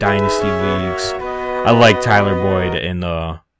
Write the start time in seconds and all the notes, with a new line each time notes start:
0.00 E4 G#4 B4 E5
0.22 D#4
0.39 C#4 C#5
0.59 B3
0.79 A#3 F#4
1.19 B3 B4 D#5
2.56 A#4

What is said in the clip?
dynasty leagues, I like Tyler Boyd in the